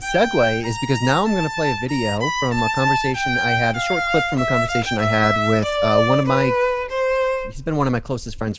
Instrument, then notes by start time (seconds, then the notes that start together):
violin
0.00 G5
0.63 A#5
1.25 A5
1.88 A#5
2.20 B5
2.51 A5
3.13 G5
3.73 F5
4.37 E5
4.68 F5
4.85 G5
4.98 E5
5.62 D5
6.26 B4
6.89 C5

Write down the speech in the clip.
segue is because now I'm going to play a video from a conversation I had, a short clip from a conversation I had with uh, one of my, he's been one of my closest friends